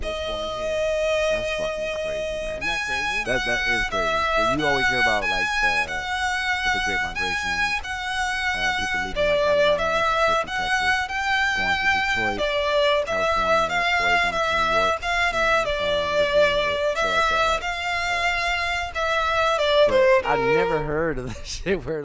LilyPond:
\new Staff \with { instrumentName = "violin" } { \time 4/4 \tempo 4 = 92 dis''1 | gis''4 fis''4 e''4 fis''4 | gis''4 fis''2 gis''4 | fis''2 d''4 e''4 |
fis''4 g''2 d''4 | e''4 f''4 e''4 f''8 e''8 | d''2 e''4 f''4~ | f''4 e''4 d''8 c''8 ais'4 | }